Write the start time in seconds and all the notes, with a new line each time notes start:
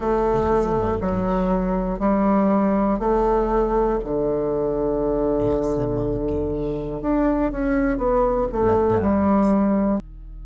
0.00 A3
1.00 F#3
1.99 G3
2.99 A3
4.04 D3
7.01 D4
7.51 C#4
7.97 B3
8.52 A3
9.00 G3